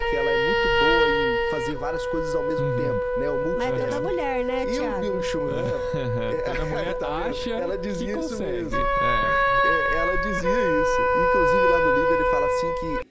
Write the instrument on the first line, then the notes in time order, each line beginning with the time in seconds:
oboe
0.00 A#4
1.74 B4
8.71 C#5
10.43 B4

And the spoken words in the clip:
que ela é muito boa em fazer várias coisas ao mesmo tempo, né? O Mas é toda multitasking. mulher, né, E o Thiago? Byung-Chul Han... Toda mulher tá acha Ela dizia que isso mesmo. É. É, ela dizia isso. Inclusive, lá no livro, ele fala assim que